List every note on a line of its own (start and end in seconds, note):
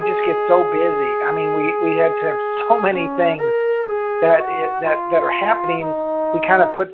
0.00 2.90 G#4
2.90 3.38 C#4
3.38 3.87 A#4
3.87 4.35 G#4
4.36 4.85 F#4
4.85 5.80 F4
5.80 6.77 D#4